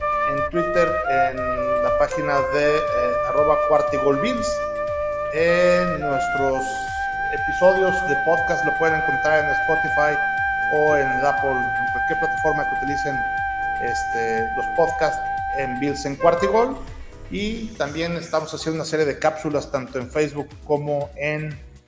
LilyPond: \new Staff \with { instrumentName = "flute" } { \time 4/4 \tempo 4 = 115 d''4 dis''4 f''8 dis''8 d''4 | c''4 d''2.~ | d''2~ d''8 dis''4 f''8~ | f''8 g''2.~ g''8~ |
g''1~ | g''1~ | g''1~ | g''2. c''4 | }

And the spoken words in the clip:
en Twitter, en la página de eh, arroba cuartigolbills, en nuestros episodios de podcast lo pueden encontrar en Spotify o en Apple, en cualquier plataforma que utilicen este, los podcasts en Bills en Cuartigol. Y también estamos haciendo una serie de cápsulas tanto en Facebook como en,